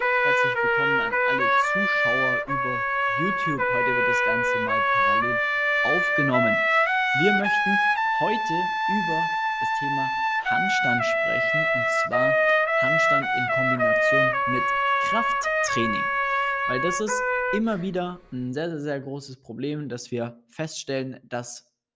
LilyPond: \new Staff \with { instrumentName = "trumpet" } { \time 4/4 \tempo 4 = 109 b'4 ais'4 b'8 cis''8 d''4~ | d''8 cis''2 b'4.~ | b'8 cis''4 d''2 e''8~ | e''8 fis''4 gis''4 a''4.~ |
a''2. fis''4 | e''2 dis''4 e''4 | fis''8 e''8 dis''4 cis''2 | dis''8 cis''2~ cis''8 b'4 | }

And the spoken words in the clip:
herzlich willkommen an alle Zuschauer über YouTube. Heute wird das Ganze mal parallel aufgenommen. Wir möchten heute über das Thema Handstand sprechen und zwar Handstand in Kombination mit Krafttraining, weil das ist immer wieder ein sehr, sehr, sehr großes Problem, dass wir feststellen, dass